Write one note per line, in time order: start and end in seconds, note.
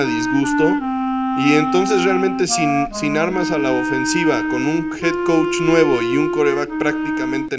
0.00 0.41 D#4
0.41 0.79 D4
0.79 2.46 C4
2.46 2.88 A#3
2.89 3.30 G#3
3.30 4.97 D#4
5.00 6.66 F4
6.66 7.48 D#4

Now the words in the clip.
a disgusto, y entonces realmente sin, sin armas a la ofensiva, con un head coach nuevo y un coreback prácticamente